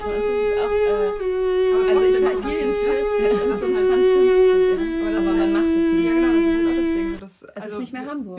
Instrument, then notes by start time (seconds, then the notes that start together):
viola
0.00 G#4
1.19 F#4
2.43 G#4
3.62 F#4
4.76 E4